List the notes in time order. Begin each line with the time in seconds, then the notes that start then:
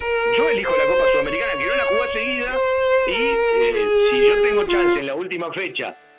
0.00 A#4
0.63 C5
1.24 C#5
2.50 C5
3.11 A#4
3.73 G#4
4.67 F4